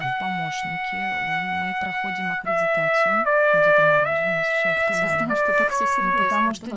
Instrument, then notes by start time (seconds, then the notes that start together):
trumpet
0.00 F#5
2.45 E5
3.25 D5
4.05 E5
5.28 D5
5.70 C#5